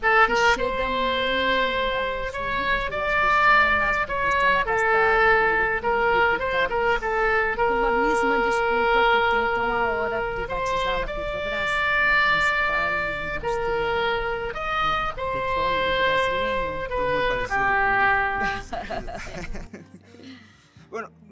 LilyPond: \new Staff \with { instrumentName = "oboe" } { \time 4/4 \tempo 4 = 103 a'8 ais'8 c''2. | cis''4 d''2 cis''4 | a'2 ais'4 c''8 ais'8 | a'4 ais'2.~ |
ais'2 c''4 d''4~ | d''2. ais'4~ | ais'4 dis''4 c''2~ | c''4 b'4 g'2 | }